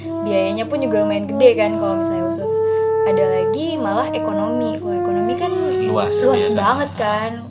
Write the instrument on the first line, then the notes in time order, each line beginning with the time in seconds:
horn
0.00 E4
0.62 D#4
1.22 C#4
1.51 E4
2.40 A4
3.59 D#4
4.79 F4
5.38 F#4
5.97 G#4